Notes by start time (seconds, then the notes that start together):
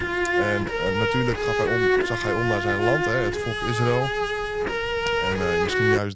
0.00 F4
0.67 A#4
1.35 G#4
1.66 F#4
2.01 F4
3.32 G#4
4.67 A#4
5.35 G#4
5.68 F#4